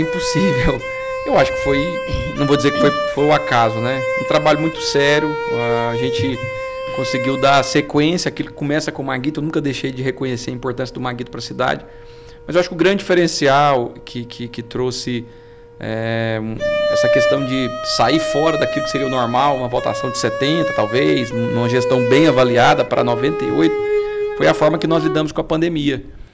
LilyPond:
\new Staff \with { instrumentName = "violin" } { \time 4/4 \tempo 4 = 76 b'4 c''2 d''4 | c''2 ais'2 | c''2 ais'2~ | ais'1~ |
ais'1~ | ais'4 d''4 dis''2~ | dis''4 cis''2 b'4~ | b'4 gis'2~ gis'8 fis'8 | }